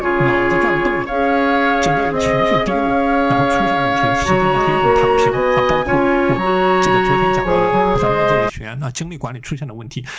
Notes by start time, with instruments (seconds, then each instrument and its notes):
0.00 bassoon C#3, clarinet F4, oboe G#4, flute C#5
1.05 bassoon C#4, clarinet G#4, oboe C#5, flute F5
2.11 bassoon C4, flute D#5, oboe D#5
2.66 bassoon C#4, oboe C#5, flute F5
4.24 bassoon F#3, clarinet F#4, flute A#5
4.54 bassoon G#3
4.82 bassoon A#3
5.31 bassoon B3, oboe D#5, flute G#5
5.85 bassoon C#4, clarinet F4, oboe C#5
6.36 bassoon F#3, flute A#5
6.42 clarinet F#4
7.44 bassoon F3, clarinet G#4, flute G#5
7.71 bassoon F#3
7.97 bassoon G#3, oboe C5, flute D#5